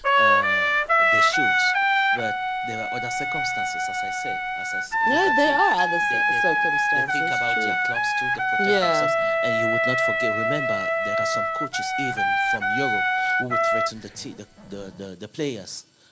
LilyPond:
\new Staff \with { instrumentName = "trumpet" } { \time 4/4 \tempo 4 = 138 cis''4 d''4 e''4 fis''4 | g''4 fis''2.~ | fis''2.~ fis''16 a''8.~ | a''4~ a''16 gis''2~ gis''8.~ |
gis''16 fis''2 gis''4 fis''8.~ | fis''16 e''2.~ e''8.~ | e''2. fis''4 | g''4 fis''2 e''4 | }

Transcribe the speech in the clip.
Uh, they should, but there are other circumstances, as I said. As I look Yeah, there are other they- they- circumstances, They think about true. their clubs too. They protect Yeah. themselves. And you would not forget, remember, there are some coaches even from Europe who would threaten the, the, the, the, the players